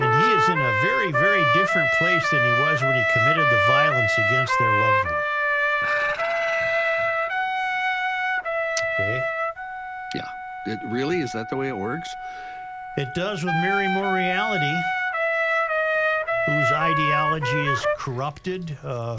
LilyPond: \new Staff \with { instrumentName = "trumpet" } { \time 4/4 \tempo 4 = 107 a'4 c''4 d''4 e''4 | d''4 e''4 d''4 e''4 | c''4 d''2 e''4~ | e''4 fis''2 e''4~ |
e''4 fis''2.~ | fis''1 | g''4 fis''2 e''4 | dis''4 e''4 cis''4 b'8 cis''16 d''16 | }